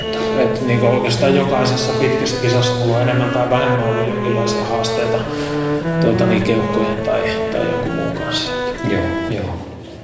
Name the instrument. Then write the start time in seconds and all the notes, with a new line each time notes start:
cello
0.01 A3
0.58 G#3
1.18 F#3
1.47 G#3
1.72 A3
2.29 B3
2.94 C#4
3.51 B3
3.79 A3
4.08 G#3
4.66 A3
5.25 D3
5.83 E3
6.11 F#3
6.43 G#3
6.97 A3
7.56 B3
7.86 C#4
8.17 D#4
8.45 B3
8.77 E4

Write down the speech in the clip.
Että, että niin oikeastaan jokaisessa pitkässä kisassa mulla on enemmän tai vähemmän ollut jonkinlaisia haasteita tuota, niin keuhkojen tai, tai jonkun muun kanssa. Joo, joo.